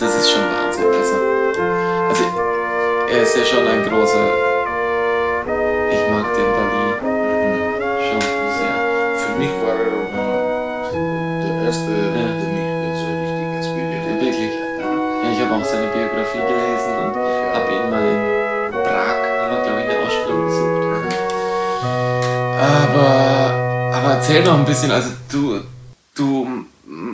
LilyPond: <<
  \new Staff \with { instrumentName = "trumpet" } { \time 4/4 \tempo 4 = 77 ais'4 c''2 d''4 | dis''4 f''4 d''4 dis''4 | d''4 dis''4 f''2 | fis''2 gis''2~ |
gis''2. fis''4 | e''2 dis''4 e''4 | fis''8 e''8 dis''4 cis''2 | dis''1 | }
  \new Staff \with { instrumentName = "horn" } { \time 4/4 f'4. g'8 a'4 ais'4~ | ais'4 c''4 ais'4 gis'4 | ais'4 gis'2 ais'4~ | ais'4 b'2.~ |
b'1 | cis''2 b'2 | cis''4. b'4. ais'4 | b'1 | }
  \new Staff \with { instrumentName = "trombone" } { \time 4/4 d'4 c'4 f'2 | g'4 f'2 dis'4 | f'4 dis'4 cis'2~ | cis'4 dis'4 e'2~ |
e'2. fis'4 | gis'4 fis'2 gis'4 | fis'4. gis'16 a'16 gis'4 fis'4~ | fis'1 | }
  \new Staff \with { instrumentName = "tuba" } { \time 4/4 ais4 a4 f4 ais4 | a8 g8 a4 ais4 b4 | ais4 c'4 cis'4 ais4 | fis4 b4 e2~ |
e2 e'4 dis'4 | cis'4 ais4 b8 ais8 gis4 | ais4 b4 e4 fis4 | b,1 | }
>>